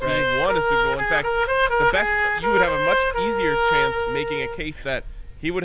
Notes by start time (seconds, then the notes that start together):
0.00 C5
0.48 A#4
0.97 G#4
1.23 A#4
1.47 C5
1.69 A#4
1.93 G#4
2.42 A#4
2.66 C5
3.14 A#4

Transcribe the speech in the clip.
like, he won a Super Bowl. In fact, the best, you would have a much easier chance making a case that he would